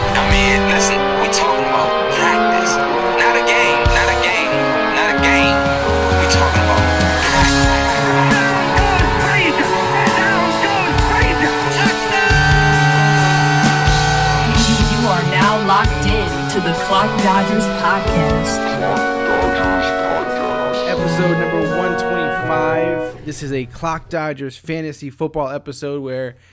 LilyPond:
<<
  \new Staff \with { instrumentName = "clarinet" } { \time 4/4 \tempo 4 = 83 d''2 dis''4 f''4 | d''2 dis''4 f''4 | fis''2 f''2 | fis''4 cis''2 fis''4~ |
fis''1~ | fis''1 | e''2 fis''4 e''4 | dis''4 cis''2 b'4 | }
  \new Staff \with { instrumentName = "oboe" } { \time 4/4 b'2 c''2 | ais'2 gis'2 | ais'4 gis'2. | a'1~ |
a'1~ | a'2. b'4~ | b'4 a'8 g'8 fis'2~ | fis'4 gis'4 fis'2 | }
  \new Staff \with { instrumentName = "horn" } { \time 4/4 g'2. f'4~ | f'2 dis'4 cis'4~ | cis'4 dis'4 cis'2~ | cis'4 fis'4 e'4 d'4~ |
d'1~ | d'1~ | d'4 cis'2. | b4. ais16 gis16 ais4 dis'4 | }
  \new Staff \with { instrumentName = "double bass" } { \time 4/4 g2 c'8 ais8 a4 | ais2 c'4 cis'4 | ais4 c'4 cis'4 cis4 | fis4. gis8 a4 d'4~ |
d'4 d2.~ | d2 d'8 cis'8 b8 a8 | g4 a4 ais2 | b4 e4 fis4 b,4 | }
>>